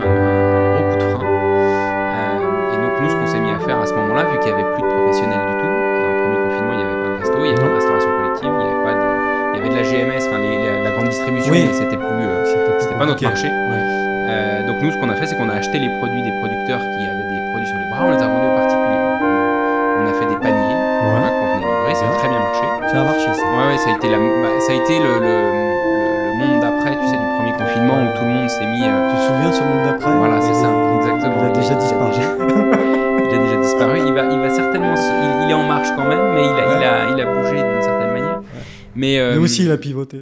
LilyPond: <<
  \new Staff \with { instrumentName = "trumpet" } { \time 4/4 \tempo 4 = 50 g'4 b'4 cis''4 d''4 | b'2 a'4 d''4 | e''2 fis''4 g''4~ | g''1~ |
g''4 a''4 ais''4 g''8 a''8 | ais''4 a''2 g''4~ | g''4 f''2 e''4~ | e''8 f''8 g''4 f''4 e''4 | }
  \new Staff \with { instrumentName = "horn" } { \time 4/4 d'4 g'2 a'4 | g'2 fis'4 g'4~ | g'2 a'4 b'4~ | b'2. c''4 |
ais'4 c''4 d''4 ais'4 | c''2 d''2 | c''8 ais'8 a'4 g'2~ | g'2 c''4 b'4 | }
  \new Staff \with { instrumentName = "trombone" } { \time 4/4 b4 d'4 e'4 d'4~ | d'2 c'4 d'4 | c'2. d'4~ | d'2. dis'4 |
f'4 dis'4 f'4 dis'8 f'8 | g'4 f'2. | e'4 f'4 d'4 c'4~ | c'4 d'4 c'4 e'4 | }
  \new Staff \with { instrumentName = "tuba" } { \time 4/4 g,4 g4 fis8 e8 fis4 | g2 a4 b4 | c'2 a4 g4~ | g2. c'4 |
d'4 c'4 ais4 dis'4 | e'4 f'8 e'8 d'8 c'8 ais4 | c'4 d'4 b4 c'4~ | c'4 b4 a4 g4 | }
>>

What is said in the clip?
un, gros coup de frein. Euh, et donc, nous, ce qu'on s'est mis à faire à ce moment-là, vu qu'il n'y avait plus de professionnels du tout, dans le premier confinement, il n'y avait pas de resto, il n'y avait pas de restauration collective, il y avait, pas de... il y avait de la GMS, enfin, la grande distribution, mais c'était plus, euh, c'était pas notre marché. donc, nous, ce qu'on a fait, c'est qu'on a acheté les produits des producteurs qui avaient des produits sur les bras, on les a revendus aux particuliers. on a on a fait des paniers qu'on venait livrer. Ça a très bien marché. Ça a marché, ça. Ouais, ouais ça a été, la, bah, ça a été le, le, le, monde d'après, tu sais, du premier confinement où tout le monde s'est mis. Euh, tu te souviens de ce monde d'après? Voilà, c'est ça, exactement. Il a, déjà disparu. Il a déjà, disparu. Il va, il va certainement. il, est en marche quand même, mais il a, il a, il a bougé d'une certaine manière. Mais, euh, mais, aussi, il a pivoté.